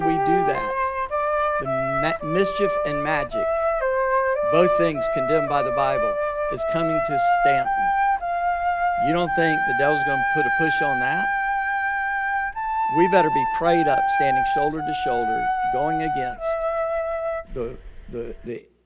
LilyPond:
\new Staff \with { instrumentName = "flute" } { \time 4/4 \tempo 4 = 110 g'4 c''4 d''4 e''4 | d''2 e''4 c''4 | d''4 e''4 d''2 | e''4 f''4 g''4 f''4~ |
f''4 g''2.~ | g''2. a''4~ | a''4 g''2 fis''4~ | fis''2 e''2 | }